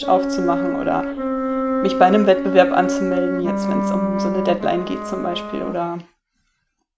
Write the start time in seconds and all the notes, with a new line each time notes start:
0.00 C#4
1.15 C4
2.30 C#4
3.43 G3
4.59 G#3